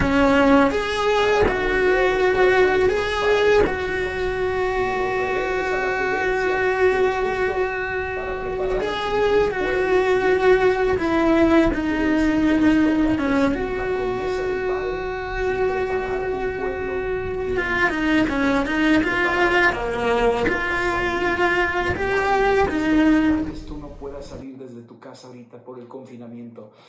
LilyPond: \new Staff \with { instrumentName = "cello" } { \time 4/4 \tempo 4 = 82 cis'4 gis'4 fis'2 | gis'4 fis'2.~ | fis'1 | gis'4 fis'2 e'4 |
dis'2 cis'8 fis'4.~ | fis'1 | f'8 dis'8 cis'8 dis'8 f'4 ais4 | f'2 g'4 dis'4 | }